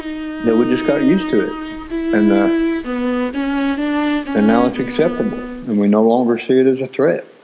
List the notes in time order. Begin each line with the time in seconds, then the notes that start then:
0.00 D#4
1.90 E4
2.84 B3
3.34 C#4
3.77 D4
4.25 C#4
4.73 B3